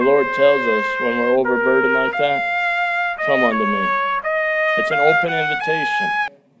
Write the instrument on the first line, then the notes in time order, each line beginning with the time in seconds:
trumpet
0.00 C5
1.44 A#4
2.12 F5
3.17 D#5
3.51 C#5
4.23 D#5
4.90 F5
5.27 F#5
5.60 G#5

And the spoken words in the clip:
Lord tells us when we're overburdened like that, come unto me. It's an open invitation.